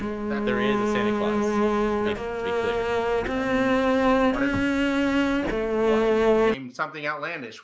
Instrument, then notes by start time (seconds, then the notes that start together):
cello
0.00 G#3
2.16 A#3
3.27 C4
4.34 C#4
5.50 A3